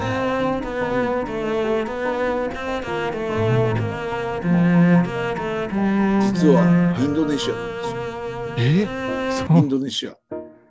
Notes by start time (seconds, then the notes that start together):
0.00 C4
0.63 B3
1.27 A3
1.86 B3
2.54 C4
2.82 A#3
3.12 A3
3.78 A#3
4.43 F3
5.05 A#3
5.37 A3
5.70 G3
6.33 F3
6.95 A#3
8.84 C4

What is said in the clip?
うんー4番目。実ははいインドネシアなんですよ。えー、そうインドネシア。